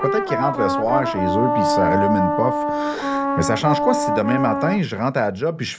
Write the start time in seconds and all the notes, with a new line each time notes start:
0.00 G4
0.27 E4
0.55 C#4
0.89 D4
1.02 E4
1.15 D4
3.01 C#4
3.61 D4
4.21 C#4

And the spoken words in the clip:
Peut-être qu'il rentre le soir chez eux puis il s'allume une puff. Mais ça change quoi si demain matin, je rentre à la job puis je suis